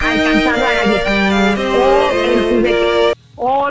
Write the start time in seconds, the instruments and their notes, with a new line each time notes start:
0.00 cello D#4, viola A#4, violin D#5 G5
0.53 cello A#3, violin D5 F5
1.04 cello G3, violin G5
1.30 viola G#4, violin F5
1.55 cello C4, viola G4, violin C5 D#5
1.82 cello A#3
2.09 cello A3, viola F4
2.64 cello A#3, violin A#4 D5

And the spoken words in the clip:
alcanzar la galleta o el juguete o